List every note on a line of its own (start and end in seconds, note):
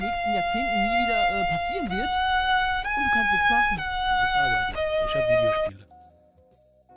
0.00 1.89 F5
1.89 2.84 F#5
2.84 3.77 G#5
3.77 4.73 F#5
4.74 5.69 D#5